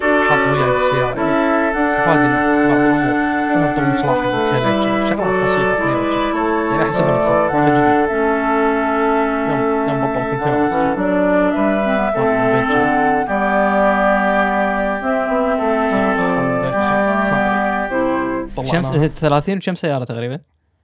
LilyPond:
<<
  \new Staff \with { instrumentName = "flute" } { \time 4/4 \tempo 4 = 104 d''2 e''4 fis''4~ | fis''1 | e''4 d''2 cis''4 | d''4 fis''4 e''2~ |
e''2 fis''4 d''4 | e''2 fis''4 d''4~ | d''2 e''2 | d''2. c''4 | }
  \new Staff \with { instrumentName = "oboe" } { \time 4/4 a'4 b'4 a'2~ | a'2. b'4~ | b'4 a'4~ a'16 b'8. a'4~ | a'1~ |
a'1 | b'4 a'2 g'4~ | g'2. a'4~ | a'4 g'2. | }
  \new Staff \with { instrumentName = "clarinet" } { \time 4/4 fis'2 e'4 d'4~ | d'1 | e'4 fis'4 e'2 | a4 d'4 cis'2~ |
cis'2 d'8 cis'8 d'4~ | d'8 c'16 b16 c'2 b4~ | b2 c'2~ | c'4 b8 a8 b4 e'4 | }
  \new Staff \with { instrumentName = "bassoon" } { \time 4/4 d'8 cis'8 b4 cis'4 d'4 | d2 d'8 cis'8 b8 a8 | g4 fis4 gis4 a4 | f8 e8 d4 a2~ |
a2 d8 e8 fis4 | g4 a4 d4 g4~ | g2 c'8 b8 a8 g8 | f4 g2 c4 | }
>>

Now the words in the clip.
حاطها وياي بالسيارة. يعني تفادي بعض الأمور. مثلا طقم اصلاح حق الكاليتش شغلات بسيطة حليوة كذي يعني أحس إنها بتخرب مع إنها جديدة. يوم يوم بطل الكونتينر على السيارة. وطالع المبنشره قلت يا الله هذه بداية خير. ما عليه. كم طلعناها. 30 كم سيارة تقريبا؟